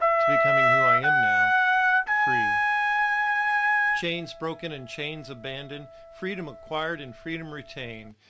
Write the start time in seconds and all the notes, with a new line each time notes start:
0.00 E5
1.02 F#5
2.06 G#5
4.04 E5